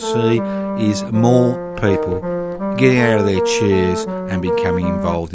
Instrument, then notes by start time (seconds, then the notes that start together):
bassoon
0.00 A3
0.35 G3
1.12 F3
1.82 D#3
2.21 F3
2.58 G3
2.94 A3
3.33 A#3
3.69 A3
4.04 F#3
4.44 A#3
4.80 G3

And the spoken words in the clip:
see, is more people getting out of their chairs and becoming involved